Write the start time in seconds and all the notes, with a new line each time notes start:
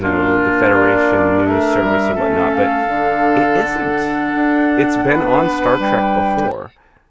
0.00 A#2 D4 F4 A#4
0.72 A#3 D5
1.45 A3 A#4 E5
1.82 G3
2.14 A3 C#4 A4
2.54 F5
2.87 D3 D4
3.62 F#5
4.34 D4
5.06 B3 B4
5.78 G3 G5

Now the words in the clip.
know the Federation news service or whatnot, but it isn't. It's been on Star Trek before.